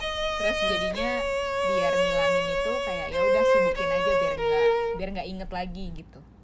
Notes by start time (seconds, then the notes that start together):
0.00 D#5
0.95 C#5
3.12 C5
3.75 C#5
4.37 A#4